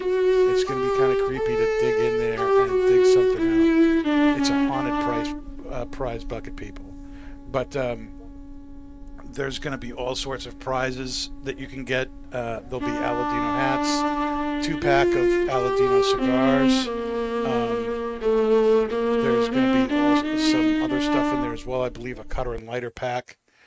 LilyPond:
\new Staff \with { instrumentName = "viola" } { \time 4/4 \tempo 4 = 89 fis'4 g'4 a'4. g'8 | fis'4 e'4 d'8 cis'8 d'4 | cis'1~ | cis'1~ |
cis'2. d'4~ | d'2 f'4 g'4 | c'4 ais2 a4 | ais4 c'8 d'8 dis'4 d'4 | }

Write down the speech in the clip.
It's going to be kind of creepy to dig in there and dig something out. It's a haunted prize uh, prize bucket, people. But um, there's going to be all sorts of prizes that you can get. Uh, there'll be Aladino hats, two pack of Aladino cigars. Um, there's going to be all some other stuff in there as well. I believe a cutter and lighter pack